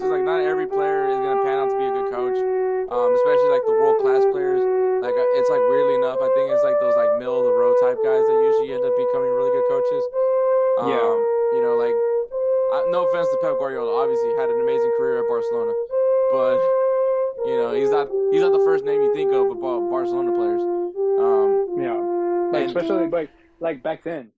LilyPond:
\new Staff \with { instrumentName = "horn" } { \time 4/4 \tempo 4 = 83 fis'4 g'2 fis'4 | b'4 a'8 g'8 fis'4 b'4~ | b'8 c''8 d''4 b'4 a'4 | b'2 c''4 ais'4~ |
ais'4 c''2 ais'4~ | ais'2 c''2 | ais'8 gis'8 g'4 gis'8 g'8 f'4~ | f'4 g'4 f'4. e'8 | }